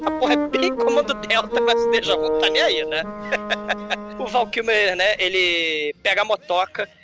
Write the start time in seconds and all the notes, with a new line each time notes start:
0.00 D#4
0.22 D4
0.51 C4
0.75 A#3
1.01 G#3
1.49 A#3
2.03 D#3
3.01 G#3